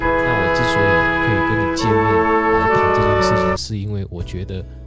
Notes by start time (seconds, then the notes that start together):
0.00 E3 E4 G#4 B4
1.78 A3 A4 C#5
2.68 G#3 F#4 D5
3.16 F#3